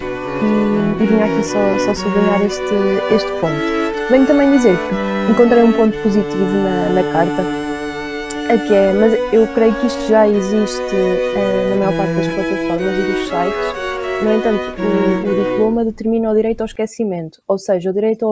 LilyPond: <<
  \new Staff \with { instrumentName = "violin" } { \time 4/4 \tempo 4 = 122 b'2 ais'4 b'4 | cis''4 d''2 e''4 | fis''2 e''2 | fis''1~ |
fis''1~ | fis''4 dis''2. | gis''2 fis''4 e''4 | fis''8 e''8 dis''4 cis''4 b'4 | }
  \new Staff \with { instrumentName = "violin" } { \time 4/4 fis'1 | ais'4 b'2 a'4~ | a'4 b'2 a'4~ | a'1~ |
a'2 b'4 cis''4~ | cis''4 b'2.~ | b'2. cis''4~ | cis''4 b'4 ais'4 fis'4 | }
  \new Staff \with { instrumentName = "viola" } { \time 4/4 d'2 cis'4 d'4 | fis'2 g'4 e'4 | d'2. cis'4 | d'1~ |
d'2. cis'4~ | cis'4 fis'2. | e'2 fis'4 gis'4 | fis'2 e'4 dis'4 | }
  \new Staff \with { instrumentName = "cello" } { \time 4/4 b,8 cis8 d8 e8 fis8 e8 b,4 | fis4 b2 cis'4 | d'8 cis'8 b8 a8 g4 a4 | d1~ |
d4 d'4 b4 ais4~ | ais4 b2 b,4 | e4 e'4 dis'4 cis'8 b8 | ais4 b4 fis4 b,4 | }
>>